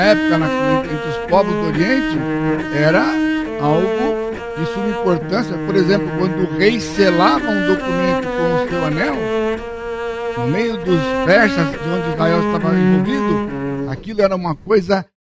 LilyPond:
\new Staff \with { instrumentName = "cello" } { \time 4/4 \tempo 4 = 138 dis'4 c'4 ais4 gis4 | dis'4 dis4 dis'2 | a2 ais2 | dis1 |
dis'4 d'4 c'4 b4 | c'8 ais8 a4 ais2~ | ais4 c'4 cis'4 ais4 | gis4 fis4 gis4 cis4 | }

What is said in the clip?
época, na, entre os povos do Oriente, era algo de suma importância. Por exemplo, quando o rei selava um documento com o seu anel, no meio dos persas, de onde Israel estava envolvido, aquilo era uma coisa